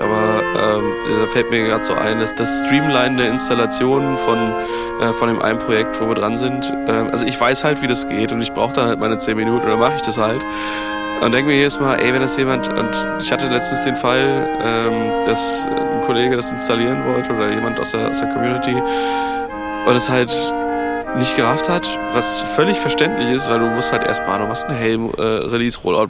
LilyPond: <<
  \new Staff \with { instrumentName = "flute" } { \time 4/4 \tempo 4 = 77 c''4 cis''4 dis''4 f''4 | dis''4 f''4 cis''4 dis''4 | f''1 | g''4 gis''2 ais'4 |
dis''4 f''4 g''4 f''4 | g''4 dis''2 f''4 | g''4 gis''4 f''4 dis''4 | f''2 dis''2 | }
  \new Staff \with { instrumentName = "oboe" } { \time 4/4 a'4 ais'4 gis'2~ | gis'4 c''4 ais'4 gis'4~ | gis'1 | ais'4 c''2 f'4 |
ais'4 gis'4 ais'2~ | ais'4 gis'2. | ais'4 c''4 ais'8 gis'8 g'4 | c''4 ais'8 gis'8 g'2 | }
  \new Staff \with { instrumentName = "clarinet" } { \time 4/4 f'2 dis'4 cis'4 | c'4 f'2 dis'4 | cis'1~ | cis'4 dis'2 d'4 |
dis'4. d'8 dis'4 cis'4~ | cis'4 c'2 cis'4~ | cis'4 dis'4 d'4 dis'4~ | dis'4 d'4 ais2 | }
  \new Staff \with { instrumentName = "bassoon" } { \time 4/4 f4 ais4 c'4 cis'4 | gis4 a4 ais4 c'4 | cis'2 cis4 cis'8 c'8 | ais4 gis2. |
g4 f4 dis4 ais4 | dis4 gis2 cis'8 c'8 | ais4 gis4 ais4 c'8 ais8 | gis4 ais4 dis2 | }
>>